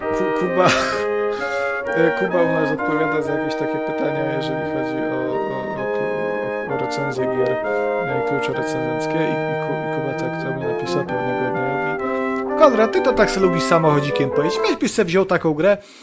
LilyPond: <<
  \new Staff \with { instrumentName = "trumpet" } { \time 4/4 \tempo 4 = 130 dis''2. f''4 | g''4 gis''4 f''4 g''4~ | g''2.~ g''8 ais''8~ | ais''8 gis''2 f''4 dis''8~ |
dis''8 f''2 g''4.~ | g''2. gis''4 | g''4 f''4 e''4 d''4 | g''8 f''8 e''4 d''4 c''4 | }
  \new Staff \with { instrumentName = "horn" } { \time 4/4 ais'4 c''2 cis''4~ | cis''4 c''4 ais'2~ | ais'1~ | ais'8 c''2 ais'8 gis'8 g'8~ |
g'8 c''4 ais'2~ ais'8~ | ais'2~ ais'8 g'8 f'4 | g'1~ | g'2 a'8 b'4 a'8 | }
  \new Staff \with { instrumentName = "trombone" } { \time 4/4 g'2 gis'2 | ais'4 dis'4 f'4 dis'4~ | dis'1~ | dis'2~ dis'8 d'4 dis'8~ |
dis'4. d'4 dis'4.~ | dis'2.~ dis'8 c'8 | d'2 c'4 d'8 c'8 | d'4 c'4. b8 c'16 d'16 e'8 | }
  \new Staff \with { instrumentName = "tuba" } { \time 4/4 dis'4 c'4 gis4 cis'4 | ais4 c'4 d'4 dis'4~ | dis'4 dis4 dis'4. g8~ | g8 gis2 ais4 c'8 |
ais8 gis4 ais4 dis4.~ | dis2 e4 a8 f8 | b2 c'2 | b4 c'4 fis8 gis8 a4 | }
>>